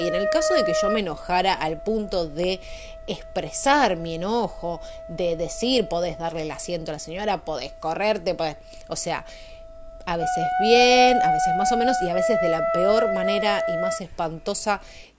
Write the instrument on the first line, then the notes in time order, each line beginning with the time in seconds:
flute
0.00 D#5
0.96 E5
10.19 F#5
12.09 E5